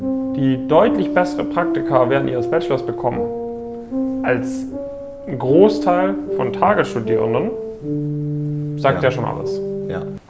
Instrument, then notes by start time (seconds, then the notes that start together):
tuba
0.00 C4
0.83 D4
1.60 E4
2.34 F4
3.13 A#3
3.91 C4
4.71 C#4
5.47 D4
6.26 G3
7.03 A3
7.81 D3
9.39 G3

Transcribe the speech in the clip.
die deutlich bessere Praktika während ihres Bachelors bekommen als ein Großteil von Target-Studierenden, sagt ja. ja schon alles. Ja.